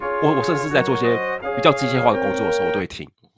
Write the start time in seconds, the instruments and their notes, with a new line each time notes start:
0.00 tuba C#4, trombone F4, horn G#4, trumpet C#5
0.69 tuba F#3, trombone F#4, horn A#4
1.03 horn C5, trumpet D#5
1.41 tuba C#4, trombone G#4, horn C#5, trumpet F5
2.11 tuba C4, trombone A#4, trumpet G5
2.45 tuba A#3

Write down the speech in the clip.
我我甚至在做些比较机械化的工作的时候，我都会听。